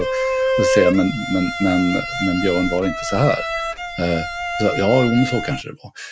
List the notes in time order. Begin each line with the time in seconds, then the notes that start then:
0.00 C5
0.93 F5
2.81 E5
3.77 F5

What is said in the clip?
Och, och så säger jag, men, men, men, men Björn var inte så här. Eh, så, ja, jo, men så kanske det var.